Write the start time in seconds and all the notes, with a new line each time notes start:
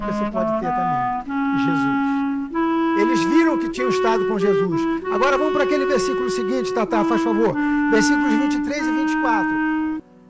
0.00 G#3
0.32 A3
0.61 B3
1.26 C#4
2.50 E4
3.74 F#4
4.37 G4
4.68 E4
5.01 F#4
6.87 E4
7.50 D4
8.75 D#4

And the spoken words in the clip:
que você pode ter também: Jesus. Eles viram que tinham estado com Jesus. Agora vamos para aquele versículo seguinte, Tata, faz favor. Versículos 23 e 24.